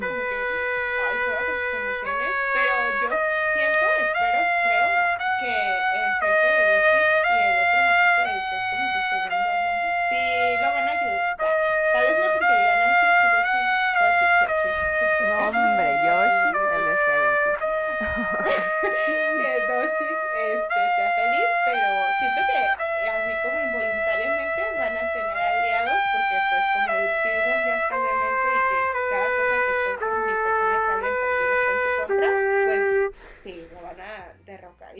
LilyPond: \new Staff \with { instrumentName = "trumpet" } { \time 4/4 \tempo 4 = 58 b'2 cis''4 dis''4 | f''4 fis''4 dis''4 f''4 | fis''4 f''2 dis''4 | f''4 fis''8 f''8 dis''4 f''4 |
d''4 dis''2. | f''4 g''4 e''2~ | e''8 f''8 g''4 e''4 c''4 | b'4 a'4 b'4 g'4 | }